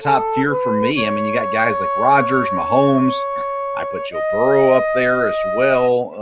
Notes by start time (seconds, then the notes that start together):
0.00 A4
0.48 B4
0.94 C#5
4.11 D#5